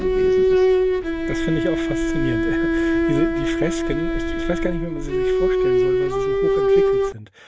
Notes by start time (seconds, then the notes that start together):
0.00 F#4
1.03 E4
5.08 F#4
6.09 G4